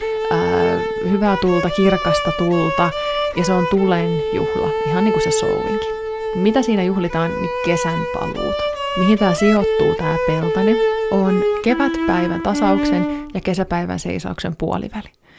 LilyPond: \new Staff \with { instrumentName = "violin" } { \time 4/4 \tempo 4 = 144 a'2. b'8 cis''8 | d''2 cis''4 d''4 | b'4 a'2.~ | a'1~ |
a'4 b'2. | d''4 cis''4 d''8 e''8 a'4 | b'4 a'2 gis'4 | e'2 d'2 | }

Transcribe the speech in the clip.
ää, hyvää tulta, kirkasta tulta, ja se on tulen juhla, ihan niin kuin se Souvinkin. Mitä siinä juhlitaan, niin kesän paluuta. Mihin tämä sijoittuu, tämä Peltane, on kevätpäivän tasauksen ja kesäpäivän seisauksen puoliväli.